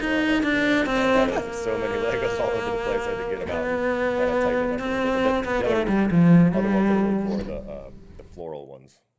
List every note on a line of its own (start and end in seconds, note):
0.00 0.43 D#4
0.43 0.85 D4
0.85 1.29 C4
1.29 3.46 A#3
3.50 4.79 B3
4.79 5.44 C4
5.44 5.65 B3
5.65 5.86 A3
5.88 6.09 G3
6.11 6.52 F3
6.52 7.39 G3